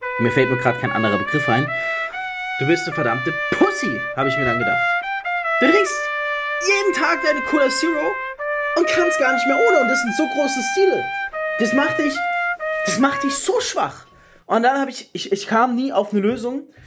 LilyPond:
\new Staff \with { instrumentName = "trumpet" } { \time 4/4 \tempo 4 = 143 b'2 cis''4 d''4 | e''4 fis''2 d''4~ | d''2 e''4 f''4 | g''8 f''8 e''4 d''2 |
c''1 | d''4 dis''4 f''2 | g''2. dis''4~ | dis''4 f''4 dis''4 cis''4 | }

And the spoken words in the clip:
mir fällt nur gerade kein anderer Begriff ein. Du bist eine verdammte Pussy, habe ich mir dann gedacht. Du trinkst jeden Tag deine Cola Zero und kannst gar nicht mehr ohne. Und das sind so große Stile. Das macht dich, das macht dich so schwach. Und dann habe ich, ich, ich kam nie auf eine Lösung.